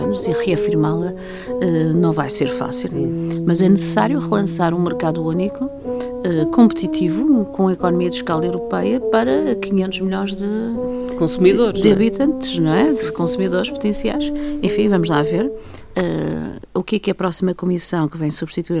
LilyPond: \new Staff \with { instrumentName = "tuba" } { \time 4/4 \tempo 4 = 123 b8 ais8 gis4 fis4 b4 | gis4 b4 e2~ | e2 b4 cis'4 | b4 e'4 dis'4 cis'4 |
b4 ais4 b8 a8 g4 | fis2 b2 | g4 c'4 a4 b4 | cis'4 d'4 gis4 a4 | }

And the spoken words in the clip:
anos e reafirmá-la uh, não vai ser fácil. Sim. Mas é necessário relançar um mercado único competitivo com a economia de escala europeia para 500 milhões de consumidores, de, de é? habitantes, não é? De consumidores potenciais. Enfim, vamos lá ver uh, o que é que a próxima comissão que vem substituir